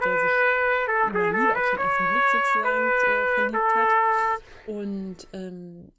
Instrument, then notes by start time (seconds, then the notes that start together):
trumpet
0.00 B4
0.87 A4
1.14 G#4
1.32 A4
1.54 B4
1.77 C#5
2.64 B4
3.53 A4